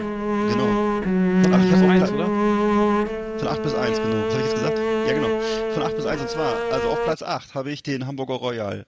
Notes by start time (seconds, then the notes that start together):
0.00 G#3
1.04 F#3
2.06 G#3
3.06 A3
6.15 A#3